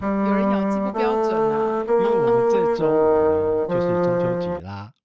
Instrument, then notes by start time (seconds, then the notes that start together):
bassoon
0.00 G3
0.93 A3
1.86 A#3
2.78 D#3
3.67 F3